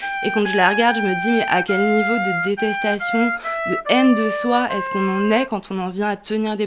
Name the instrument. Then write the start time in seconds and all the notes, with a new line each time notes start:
trumpet
0.00 G5
0.43 G#5
0.86 G5
1.67 F5
2.56 G5
2.99 F5
3.43 E5
3.85 D5
4.68 C5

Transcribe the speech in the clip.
Et quand je la regarde, je me dis, mais à quel niveau de détestation, de haine de soi est-ce qu'on en est quand on en vient à tenir des